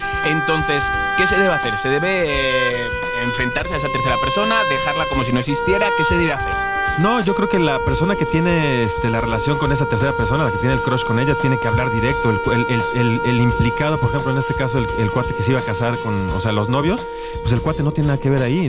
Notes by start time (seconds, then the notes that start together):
0.00 G4
2.26 C5
2.72 B4
3.63 C5
5.48 A#4
6.34 G4
7.26 A#4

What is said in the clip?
Entonces, ¿qué se debe hacer? ¿Se debe eh, enfrentarse a esa tercera persona, dejarla como si no existiera? ¿Qué se debe hacer? No, yo creo que la persona que tiene este, la relación con esa tercera persona, la que tiene el crush con ella, tiene que hablar directo. El, el- el- el- el implicado, por ejemplo, en este caso, el, cuate que se iba a casar con, o sea, los novios, pues el cuate no tiene nada que ver ahí.